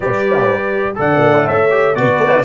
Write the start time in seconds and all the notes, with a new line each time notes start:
0.00 G3 G4 B4 D5
0.95 D3 A4 D5 F#5
1.47 A3 C#5 E5
1.70 G4
1.95 B3 F#4 B4 D5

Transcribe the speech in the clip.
första och, och eh, lite den